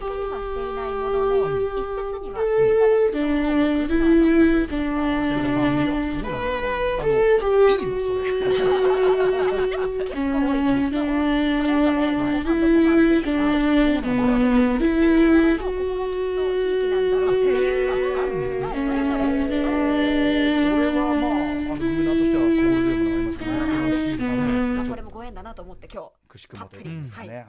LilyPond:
\new Staff \with { instrumentName = "viola" } { \time 4/4 \tempo 4 = 77 g'2. a'4 | d'4 e'4 d'2 | b'4 a'8 g'8 fis'2~ | fis'4 cis'4 d'2 |
e'4 d'4 b4 e'4 | fis'1 | cis'4 d'2. | e'2 dis'4 b4 | }